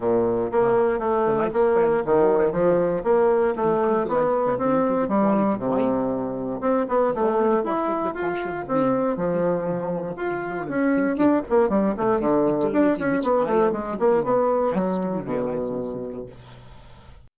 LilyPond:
\new Staff \with { instrumentName = "bassoon" } { \time 4/4 \tempo 4 = 118 ais,4 ais4 a4 ais4 | dis4 f4 ais4 a4 | b4 c'4 g4 c4~ | c4 c'8 b8 a4 e'4 |
f'4 c'4 f2 | f'4 cis'4 d'8 ais8 g8 a8 | d4 d'8 cis'8 b8 a8 gis8 ais8 | b4 fis4 b,2 | }